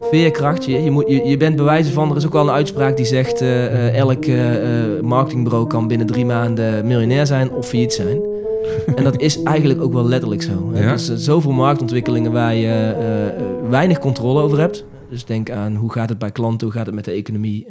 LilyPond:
\new Staff \with { instrumentName = "tuba" } { \time 4/4 \tempo 4 = 130 ais4 c'8 ais8 a8 ais8 dis4 | f4 g4 a4 ais4 | ais,4 dis2.~ | dis16 dis'4 b4 cis'4 fis8.~ |
fis16 b8 a8 gis4 a4 b8.~ | b16 e2.~ e8.~ | e4 e'4 dis'4 cis'8 b8 | ais4 b4 cis'4 gis4 | }